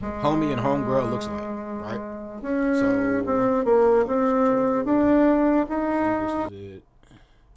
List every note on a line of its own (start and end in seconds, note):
0.01 2.41 G#3
2.41 3.22 C#4
3.25 3.64 C4
3.64 4.05 A#3
4.07 4.84 C4
4.84 5.65 D4
5.68 6.49 D#4